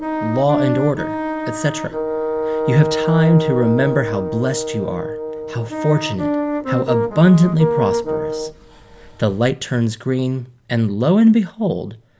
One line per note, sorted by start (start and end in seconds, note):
0.00 0.46 D#4
0.46 0.93 D4
0.96 1.90 D#4
1.90 5.68 D#3
5.69 6.16 D#4
6.17 6.64 D4
6.64 6.85 C4
6.85 7.09 A#3
7.09 7.56 G#3
7.57 8.03 A#3
8.03 8.50 D#3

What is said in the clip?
law and order, etc. You have time to remember how blessed you are, how fortunate, how abundantly prosperous. The light turns green, and lo and behold,